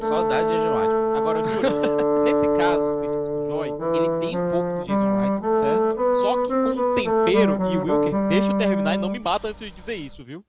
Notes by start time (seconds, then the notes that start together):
0.00 A3
1.63 D3
3.78 E3
4.31 F3
4.87 G3
5.40 A3
5.96 B3
6.48 C4
6.75 B3
7.04 A3
7.32 G3
7.57 F#3
7.86 D3
8.10 G3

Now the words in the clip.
Saudade de Jason Reitman. Agora, jura, nesse caso específico do Joy, ele tem um pouco do Jason Reitman, certo? Só que com o tempero, e o Wilker, deixa eu terminar e não me mata antes de dizer isso, viu?